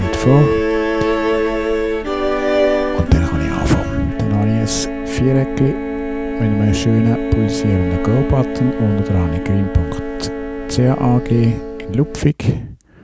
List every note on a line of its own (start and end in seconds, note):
0.00 2.06 A3
0.00 2.02 E4
0.00 2.03 A4
0.00 2.03 C#5
2.02 3.07 B3
2.02 3.04 D4
2.02 3.05 G4
2.02 3.05 D5
3.05 4.08 C#4
3.05 12.20 C#4
3.05 4.10 E4
3.05 12.20 E5
4.10 12.20 A3
4.10 12.20 A4